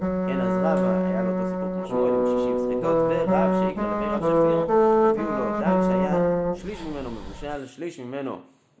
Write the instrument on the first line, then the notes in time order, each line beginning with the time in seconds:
bassoon
0.00 F#3
1.87 B2
2.81 E3
3.25 F#3
3.76 G#3
4.19 E3
4.67 A3
5.16 G#3
5.64 F#3
6.09 F3